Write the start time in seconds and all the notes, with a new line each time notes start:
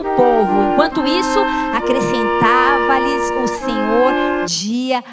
0.00 D#4 G4 A#4 G5
0.43 D4 F4
0.90 C4 D#4 C5 A5
1.78 A#3 F4 D5 A#5
3.57 C4 D#4 C5 G#5
4.04 D4 F4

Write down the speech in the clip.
o povo. Enquanto isso, acrescentava-lhes o Senhor dia